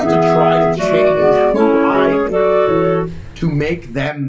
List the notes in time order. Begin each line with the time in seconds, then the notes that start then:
0.00 E3 B3 G#4 E5
0.76 F#3 A3 F#4 D5
1.16 G#3 B3
1.53 A3 C#4 E4 C#5
1.90 G#3 F#4
2.10 G#4
2.28 F#3 F#4 A4 D5
2.67 E3 C#5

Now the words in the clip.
have to try to change who I am to make them